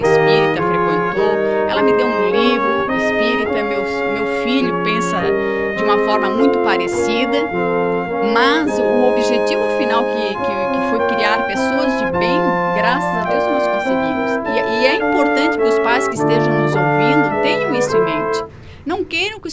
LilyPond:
<<
  \new Staff \with { instrumentName = "trumpet" } { \time 4/4 \tempo 4 = 104 dis''4 cis''2 c''4 | cis''4 dis''4 f''2 | cis''4 dis''2 f''4~ | f''2. gis''4~ |
gis''2. g''4~ | g''8 gis''8 a''2 g''4~ | g''4 a''4 f''4 e''4 | d''4 f''4 e''8. d''16 c''4 | }
  \new Staff \with { instrumentName = "horn" } { \time 4/4 g'4 gis'4 ais'4 gis'4~ | gis'8 g'8 gis'2.~ | gis'4 ais'4 gis'8 fis'8 f'4~ | f'8 ais'8 a'4 ais'4 c''4~ |
c''2 cis''2 | c''2~ c''8 d''16 e''16 d''4 | c''8 ais'8 a'2~ a'8 g'8 | f'4 a'4 b'4 a'4 | }
  \new Staff \with { instrumentName = "trombone" } { \time 4/4 ais4 f'4 dis'2 | cis'4 dis'4 cis'2~ | cis'2 c'2 | cis'4 c'4 cis'4 dis'4~ |
dis'2 f'2 | e'4 f'2. | e'2 d'4 cis'4 | a4 d'4. b8 e'4 | }
  \new Staff \with { instrumentName = "tuba" } { \time 4/4 dis4 f4 g4 gis4 | ais4 c'4 cis'2 | f4 g4 gis4 a4 | ais4 f4 ais4 gis4~ |
gis2 cis'8 c'8 ais4 | c'4 f2 ais4 | c'4 cis'4 d'4 a4 | d2 gis4 a4 | }
>>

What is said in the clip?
espírita, frequentou, ela me deu um livro espírita, meu, meu filho pensa de uma forma muito parecida, mas o objetivo final que, que, que foi criar pessoas de bem, graças a Deus nós conseguimos. E, e é importante que os pais que estejam nos ouvindo tenham isso em mente. Não queiram que os